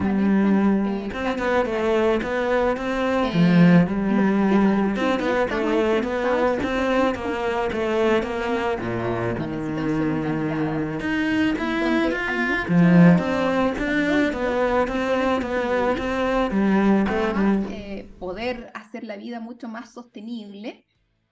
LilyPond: \new Staff \with { instrumentName = "cello" } { \time 4/4 \tempo 4 = 109 g2 c'8 b8 a4 | b4 c'4 f4 g4~ | g4 c'8 b8 a4 b4 | c'4 ais4 a4 ais4 |
ais,4 dis2. | dis'4 e'4 f'4 f4 | c'4 d'4 b4 c'4 | b4 c'4 g4 a8 g8 | }